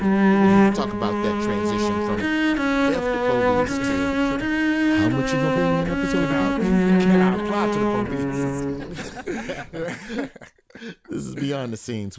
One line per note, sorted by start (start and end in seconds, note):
0.00 0.72 G3
0.72 2.19 G#3
2.20 2.56 D#4
2.56 2.93 C#4
2.93 3.66 B3
3.67 4.39 C#4
4.39 5.11 D#4
5.11 5.84 C4
5.88 6.60 C#4
6.60 7.32 F#3
7.32 8.06 G#3
8.06 8.79 C#3